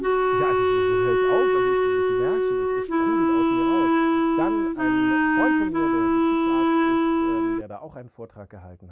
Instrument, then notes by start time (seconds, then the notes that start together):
clarinet
0.00 F#4
2.88 E4
4.75 D#4
5.71 E4